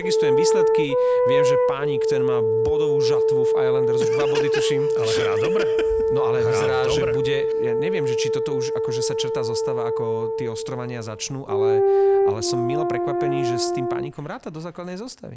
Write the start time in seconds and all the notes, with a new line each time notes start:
0.00 A4
0.88 B4
1.78 A4
11.47 G4
12.36 F4